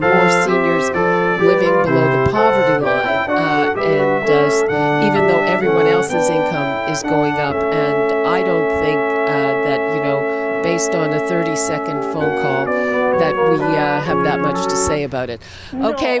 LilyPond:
<<
  \new Staff \with { instrumentName = "trumpet" } { \time 4/4 \tempo 4 = 128 f''4 e''4 d''2 | c''4 fis''4 g''4 fis''4 | e''2 fis''4 e''4 | fis''4 g''2 fis''4 |
e''1~ | e''1~ | e''2 fis''4 d''4 | cis''4 b'4 cis''4 a'4 | }
  \new Staff \with { instrumentName = "horn" } { \time 4/4 c''2. b'4 | g'4 c''4 d''8 e''8 d''8 a'8 | b'4 a'2 g'4 | a'4 b'4 a'2~ |
a'1~ | a'1~ | a'4. g'8 fis'2~ | fis'2 gis'4 fis'4 | }
  \new Staff \with { instrumentName = "trombone" } { \time 4/4 a'4 g'4 a'4 g'8 f'8 | e'4 a'4 g'8 e'8 fis'4 | g'8 fis'8 cis'4 d'2 | cis'4 d'4 e'4 d'4 |
cis'1~ | cis'1~ | cis'2.~ cis'8 b8~ | b8 ais8 d'4 cis'2 | }
  \new Staff \with { instrumentName = "tuba" } { \time 4/4 f4 c'4 f4 g4 | c4 a4 b8 cis'8 d'4 | g4 a4 d4 g4 | a4 b4 cis'4 d'4 |
a1~ | a1~ | a2 ais4 b4 | fis2 f4 fis4 | }
>>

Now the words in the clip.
more seniors living below the poverty line, uh, and uh, even though everyone else's income is going up, and I don't think uh, that you know, based on a thirty-second phone call, that we uh, have that much to say about it. No, okay,